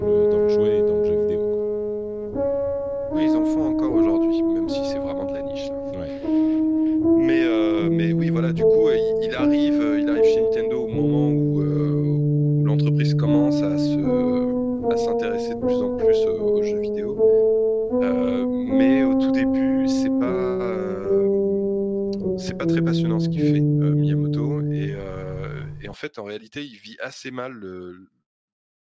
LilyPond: \new Staff \with { instrumentName = "tuba" } { \time 4/4 \tempo 4 = 77 gis2. cis'4 | dis'4 e'4 cis'2 | dis'4 e'4 e4 a4 | d'4 a4 d2~ |
d4 d'4 b4 ais4 | b8 a8 gis4 a4 b4 | c'2 fis4 g4~ | g8 fis8 e4 d2 | }